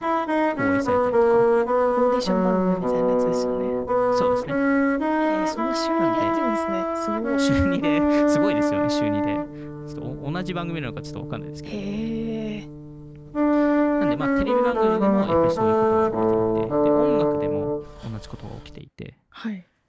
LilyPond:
\new Staff \with { instrumentName = "bassoon" } { \time 4/4 \tempo 4 = 108 e'8 dis'8 cis'8 b8 ais4 b4 | fis4 b,2 b4 | cis'4 dis'4 e'2~ | e'4 cis'4 d'2~ |
d'4 d2.~ | d1 | d'4. cis'8 b8 a8 g8 e8 | a4 a,4 d2 | }